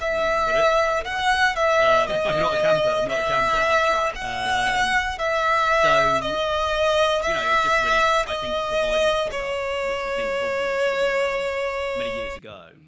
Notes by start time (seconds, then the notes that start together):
0.00 E5
1.04 F#5
1.56 E5
2.06 D#5
3.08 E5
4.15 F#5
5.18 E5
6.21 D#5
7.22 E5
8.26 D#5
9.31 C#5